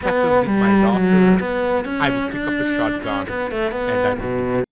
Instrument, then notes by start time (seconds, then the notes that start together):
cello
0.02 B3
0.46 G3
0.92 F#3
1.40 B3
1.84 C#4
2.32 D4
3.03 C#4
3.29 B3
3.51 A3
3.71 B3
4.19 B2